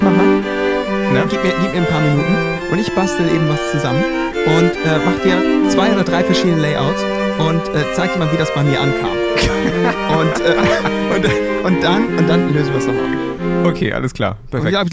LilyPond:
<<
  \new Staff \with { instrumentName = "violin" } { \time 4/4 \tempo 4 = 139 g'4 d''2 e''4 | f''4 g''4 a''2 | g''2 f''4 g''8 f''8 | e''4 d''4 c''4 d''4~ |
d''2 dis''8 f''8 dis''4 | f''4 d''4 dis''2 | d''4 dis''4 c''4 ais'4 | gis'4 g'2 f'4 | }
  \new Staff \with { instrumentName = "violin" } { \time 4/4 d'4 g'4 b'4 c''4~ | c''2. d''4~ | d''4 c''8 ais'8 a'4 g'4~ | g'2~ g'8 fis'8 b'4~ |
b'2 c''2~ | c''4 ais'4. a'8 ais'8 c''8 | ais'2 gis'8 g'8 f'4~ | f'2 e'4 c'4 | }
  \new Staff \with { instrumentName = "viola" } { \time 4/4 b4 d'4 g'2 | a'4 g'4 f'2~ | f'4 e'4 f'4 d'4 | c'4 b4 c'4 g'4~ |
g'1 | f'2 dis'8 f'8 g'4 | f'4 dis'2 cis'4 | c'4 cis'4 c'8 ais8 gis4 | }
  \new Staff \with { instrumentName = "cello" } { \time 4/4 g4 b4 g4 c'4 | a4 e4 f'8 e'8 d'8 c'8 | ais4 c'4 d'4 b4 | c'4 g4 a4 g4~ |
g2 c'4 ais4 | a4 ais8 a8 g8 f8 g8 a8 | ais8 gis8 g4 gis4 cis8 dis8 | f4 ais,4 c4 f4 | }
>>